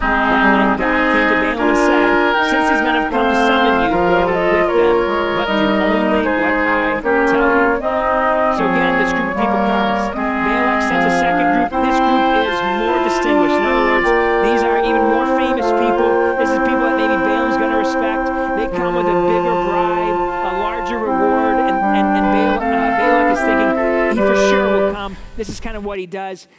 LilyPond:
<<
  \new Staff \with { instrumentName = "flute" } { \time 4/4 \tempo 4 = 77 gis'4 dis''4 gis''4 g''4 | f''4. dis''8 cis''4 dis''4 | c''4 cis''4 dis''4 cis''4~ | cis''4 dis''4 f''4 g''4 |
a''2 g''2 | f''8 g''2.~ g''8 | a''2. g''4~ | g''4 f''4 e''4 d''4 | }
  \new Staff \with { instrumentName = "oboe" } { \time 4/4 dis'4 gis'4 ais'2 | c''4 ais'8 a'8 ais'2 | gis'4 g'8 f'8 dis'4 gis'4 | ais'4 gis'2 c''4~ |
c''4 d''2 c''4~ | c''1~ | c''1~ | c''8 b'8 a'4 g'8 a'8 b'4 | }
  \new Staff \with { instrumentName = "clarinet" } { \time 4/4 c'4 dis'4 f'4 dis'4 | c'4 f'2 dis'4~ | dis'4 cis'4 c'2 | ais4 c'4. d'8 e'4 |
f'2. e'4 | f'4 e'2. | f'2. e'4 | d'4 c'8 d'8 e'8 f'8 g'4 | }
  \new Staff \with { instrumentName = "bassoon" } { \time 4/4 gis8 g8 c'4 d'4 dis'4 | a4 f4 ais8 gis8 g4 | gis4 ais4 c'4 f4 | g4 gis4 f4 c'4 |
f'8 e'8 d'8 c'8 ais4. c'8 | a8 ais8 c'2. | f2 f'4 c'4 | g4 a8 b8 c'4 g4 | }
>>